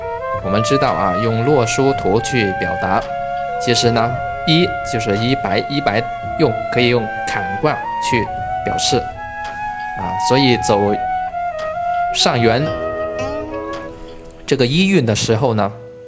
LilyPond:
\new Staff \with { instrumentName = "flute" } { \time 4/4 \tempo 4 = 138 ais'8 c''8 d''4 dis''4 f''4~ | f''4 g''2 f''4~ | f''1~ | f''1 |
g''4. gis''8 ais''4 fis''4~ | fis''4 gis''2 ais''4 | gis''4 fis''4 f''8 dis''8 f''4 | fis''8 f''8 dis''2 cis''4 | }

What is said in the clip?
我们知道啊，用洛书图去表达，其实呢。一就是一白，一白用可以用坎卦去表示啊，所以走上元这个一运的时候呢，